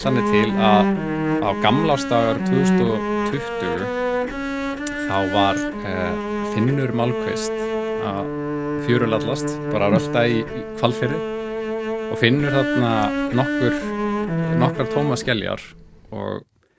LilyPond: \new Staff \with { instrumentName = "cello" } { \time 4/4 \tempo 4 = 126 gis4 g4 dis4 gis4 | cis'4 fis4 gis4 ais4 | b4 cis'4 d'2 | gis2 a2~ |
a4 d2.~ | d2 a2~ | a2 d'4 cis'4 | d'4 gis4 e4 a4 | }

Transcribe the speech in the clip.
hann til að á gamlástagar 2020 þá var eh, Finnur Malkvist að fjörulallast, bara rölda í, í kvalferði og Finnur þarna nokkur nokkrar tóma skelljar og